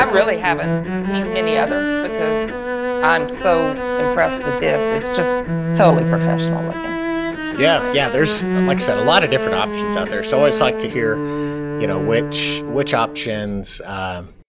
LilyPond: \new Staff \with { instrumentName = "cello" } { \time 4/4 \tempo 4 = 143 a4 d8 e8 fis8 g8 a4 | d'4 a4 b2 | c'4 b4 c'8 b8 a4 | b4 e2. |
e'4. dis'8 cis'8 b8 ais8 gis8 | fis4 b4 a4 gis4 | a2 d2~ | d1 | }